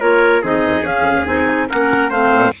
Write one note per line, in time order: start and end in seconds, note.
0.00 0.42 A#3
0.00 0.42 F4
0.00 0.41 A#4
0.00 0.42 C#5
0.41 0.81 C4
0.41 0.83 D#4
0.41 1.67 G#4
0.41 0.85 D#5
0.81 1.23 C#4
0.81 1.25 C#4
0.81 1.25 F5
1.25 1.68 C4
1.25 1.67 D#4
1.25 1.67 G#5
1.69 2.10 A#3
1.69 2.11 C#4
1.69 2.10 A#4
1.69 2.10 F#5
2.10 2.52 A3
2.10 2.52 C4
2.10 2.52 C5
2.10 2.52 F5